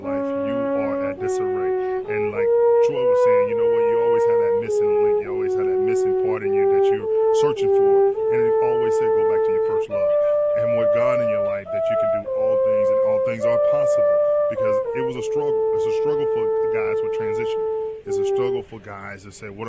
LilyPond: \new Staff \with { instrumentName = "horn" } { \time 4/4 \tempo 4 = 103 cis'2 fis'4. gis'8 | ais'4 b'4 ais'2 | gis'4 fis'2 g'4 | a'4 g'4 a'2~ |
a'4 d''2. | e''4 c''2 d''4~ | d''4 c''8 ais'8 a'2~ | a'2. g'4 | }